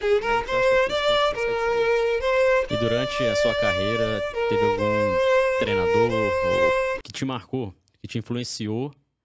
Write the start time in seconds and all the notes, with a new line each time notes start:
0.01 G#4
0.21 A#4
0.47 C5
0.89 D5
1.34 A#4
2.20 C5
2.69 D5
4.33 A#4
4.78 C5
5.65 A#4
6.09 C5